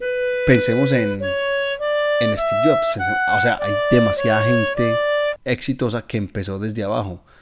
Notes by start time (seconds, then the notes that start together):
0.00 B4
1.20 C#5
1.79 D5
2.36 E5
2.98 F#5
3.58 D5
4.16 C#5
4.75 D5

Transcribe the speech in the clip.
pensemos en, en Steve Jobs, o sea, hay demasiada gente exitosa que empezó desde abajo.